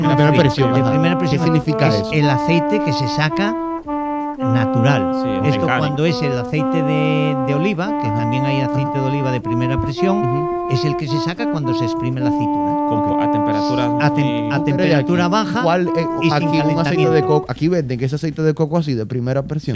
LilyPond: \new Staff \with { instrumentName = "saxophone" } { \time 4/4 \tempo 4 = 110 d'4 c'4. b8 a4 | d'2 e'4 d'4 | c'2. b4 | c'2~ c'16 d'4.~ d'16~ |
d'4~ d'16 e'4 f'4.~ f'16~ | f'16 e'8 d'8 e'4 d'4.~ d'16~ | d'1~ | d'4 e'4 d'4 fis'4 | }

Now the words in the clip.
primera en primera frío. presión, De primera ¿Qué presión significa es eso? El aceite que se saca natural. Sí, Esto mecánico. cuando es el aceite de, de oliva, que Ajá. también hay aceite de oliva de primera presión, es el que se saca cuando se exprime la aceituna. Con- Ok. A temperaturas A muy... tem- a ¿Tú crees temperatura aquí baja cuál, eh, y sin un aceite de calentamiento. coco, aquí venden que ese aceite de coco así de primera presión.